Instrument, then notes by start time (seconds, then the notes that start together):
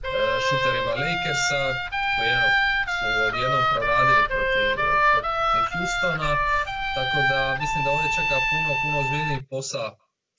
oboe
0.03 C5
0.95 F5
1.91 G5
2.87 F5
3.32 D#5
3.81 D5
4.29 C5
4.77 D5
5.22 E5
5.70 F5
6.21 D5
6.66 G5
7.59 A5